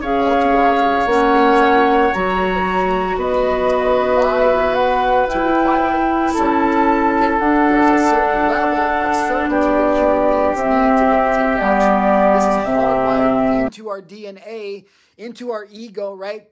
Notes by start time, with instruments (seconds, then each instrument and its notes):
0.00 bassoon C#4, clarinet G#4, oboe C#5, flute F5
1.05 bassoon A#3, clarinet C#4, flute F#5
2.13 bassoon F#3, clarinet F#4, flute A#5
3.16 bassoon B3, oboe B4, flute D#5
4.23 flute E5
4.74 flute F#5
5.26 bassoon E4, clarinet E4, flute G5
6.34 bassoon C#4, oboe A4, flute A5
7.39 bassoon D4, clarinet D4, flute F#5
9.48 bassoon B3, oboe G4, flute D5
10.54 bassoon C4, clarinet C4, flute E5
11.58 bassoon G3, clarinet B3, flute D5
12.64 bassoon C3, clarinet C4, flute E5